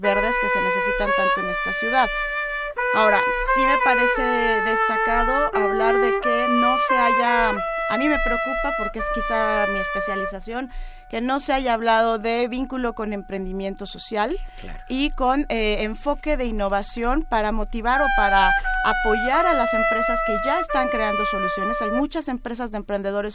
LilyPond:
\new Staff \with { instrumentName = "trumpet" } { \time 4/4 \tempo 4 = 87 b'4. cis''8 d''2 | b'4 c''8 b'8 a'2 | g'4 d''4 c''8 b'8 e''4~ | e''4 d''2 fis''4~ |
fis''1~ | fis''1~ | fis''2 g''4 fis''4 | e''2 d''2 | }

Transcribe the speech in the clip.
verdes que se necesitan tanto en esta ciudad. Ahora, sí me parece destacado hablar de que no se haya a mí me preocupa porque es quizá mi especialización que no se haya hablado de vínculo con emprendimiento social claro. y con eh, enfoque de innovación para motivar o para apoyar a las empresas que ya están creando soluciones. Hay muchas empresas de emprendedores